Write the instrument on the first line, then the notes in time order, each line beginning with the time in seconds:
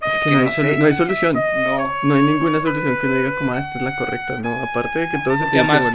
trumpet
0.01 D#5
0.45 E5
0.89 F#5
1.08 E5
1.34 D#5
1.78 C#5
2.65 B4
3.54 F#5
4.43 G#5
5.29 A5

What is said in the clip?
Es, que, no, hay solu- sé. no hay solución. No. No hay ninguna solución que uno diga como, ah, esta es la correcta, no. Aparte de que todo se Porque tiene que además.